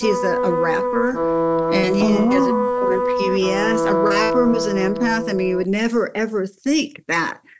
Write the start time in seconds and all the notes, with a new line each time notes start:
0.01 B3
1.13 E3
2.26 B3
3.40 E3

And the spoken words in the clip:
He's a, a rapper and he oh. has a on PBS, a rapper who's an empath. I mean, you would never ever think that,